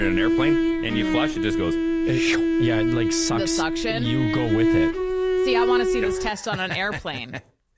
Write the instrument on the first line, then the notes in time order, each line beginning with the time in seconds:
viola
0.00 E4
0.88 D#4
1.35 E4
4.04 D#4
4.48 E4
4.93 F#4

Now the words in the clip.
in an airplane and you Mhm. flush, it just goes. Yeah, it, like sucks. The suction? You go with it. See, I want to see this test on an airplane.